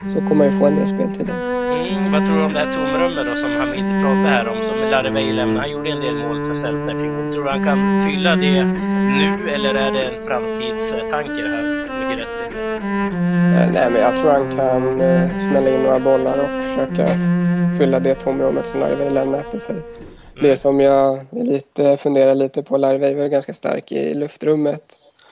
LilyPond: \new Staff \with { instrumentName = "cello" } { \time 4/4 \tempo 4 = 96 g2 b4 g4 | c'4 d'4 g4 a4 | a,4 d2. | g4 fis4 g4 gis4 |
a2 d'4 c'8 ais8 | a8 g8 f4 c'4 c4 | f8 g8 a8 ais8 c'4 f4~ | f4 ais2. | }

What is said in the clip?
Så kommer han ju få en del speltid där. Mm, vad tror du om det här tomrummet då som Hamid pratade här om, som Larivey lämnade? Han gjorde en del mål för Celta i fjol. Tror du han kan fylla det nu eller är det en framtidstanke det här med Guidetti? Eh, Nej, men jag tror han kan eh, smälla in några bollar och försöka fylla det tomrummet som Larivey lämnar efter sig. Det som jag lite, funderar lite på, Larivey var ganska stark i luftrummet